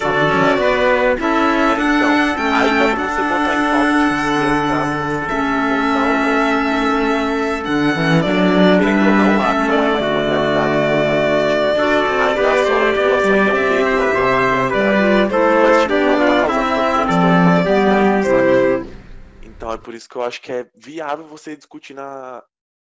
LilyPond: <<
  \new Staff \with { instrumentName = "violin" } { \time 4/4 \tempo 4 = 102 d''2 e''4 fis''4 | g''4 fis''2.~ | fis''4 e''2.~ | e''4 fis''4 d''4 e''4~ |
e''8 d''2.~ d''8~ | d''2. e''4~ | e''4 d''4 c''4 d''4 | e''4 d''2 c''4 | }
  \new Staff \with { instrumentName = "trumpet" } { \time 4/4 a'4 b'4 a'2~ | a'1~ | a'1~ | a'2. b'4 |
a'4 fis'2. | a'4 b'8 c''8 d''4. c''16 b'16 | c''4 b'4 a'4 g'8 f'8 | e'4 a'4 g'2 | }
  \new Staff \with { instrumentName = "clarinet" } { \time 4/4 fis'2 e'4 d'4 | cis'4 d'2.~ | d'4 cis'2.~ | cis'4 d'8 cis'8 d'2 |
cis'4 a2. | fis'4 g'2.~ | g'4. f'8 e'4 d'4 | c'2 b4 e'4 | }
  \new Staff \with { instrumentName = "cello" } { \time 4/4 d'8 cis'8 b4 cis'4 d'4 | a4 d'2 d4~ | d4 a2.~ | a4 d8 e8 fis4 g4 |
a4 d2. | d'8 c'8 b8 a8 b8 g8 c'4 | c4 g4 a4 b4 | c'4 f4 g4 c4 | }
>>